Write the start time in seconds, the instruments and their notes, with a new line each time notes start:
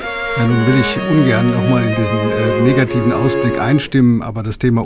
0.00 cello A#3, viola A#4, violin C#5 F5
0.49 cello G#3, violin F#5
0.95 cello F#3, violin D#5
1.91 cello G#3, viola G#4, violin C5
2.40 viola F#4
2.85 cello C#3, viola F4, violin G#4 C#5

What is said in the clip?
Ja, nun will ich ungern nochmal in diesen äh, negativen Ausblick einstimmen, aber das Thema